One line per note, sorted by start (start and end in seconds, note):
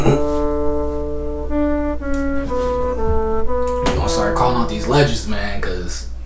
0.00 1.48 D3
1.48 1.97 D4
2.00 2.47 C#4
2.47 2.95 B3
2.95 3.44 A3
3.45 3.94 B3
3.99 4.97 E3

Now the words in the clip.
Hell We gonna start calling out these legends, man, because